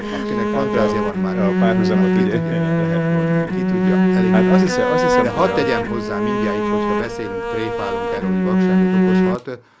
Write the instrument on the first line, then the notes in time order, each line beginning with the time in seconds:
cello
0.00 G#3
1.13 F#3
2.30 E3
3.49 F#3
4.68 B3
5.26 A#3
5.86 G#3
7.04 A#3
8.21 F#3